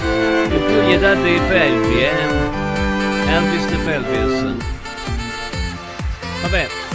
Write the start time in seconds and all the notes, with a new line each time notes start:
0.00 A3 E4 C5 F#5
0.49 B3 D4 G4 D5
1.00 C4 E5
1.27 D4
1.51 A3 E4 C5
2.02 D3 D4 F#5
2.51 G3 B4 G5
4.01 C3 C4 G4 E5